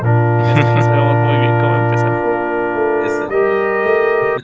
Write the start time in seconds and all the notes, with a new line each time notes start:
0.00 A#2 D4 F4 A#4
2.23 A#3
2.73 A3
3.28 G3 G4 A#4 D#5
3.83 A3